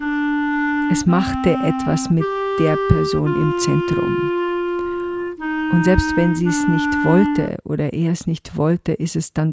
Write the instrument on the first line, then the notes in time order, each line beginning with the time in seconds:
clarinet
0.00 D4
1.06 C4
2.18 G4
3.22 F4
5.37 D#4
6.42 D4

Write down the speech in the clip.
es machte etwas mit der Person im Zentrum. Und selbst wenn sie es nicht wollte oder er es nicht wollte, ist es dann